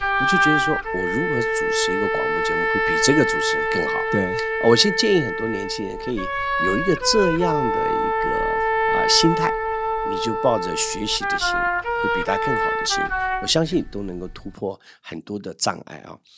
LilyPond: \new Staff \with { instrumentName = "oboe" } { \time 4/4 \tempo 4 = 142 g'2 a'2~ | a'1~ | a'1~ | a'2~ a'8 cis''4.~ |
cis''8 b'4 a'2~ a'8~ | a'1~ | a'2~ a'8 g'8 f'4 | ais'4 a'4. g'8 fis'4 | }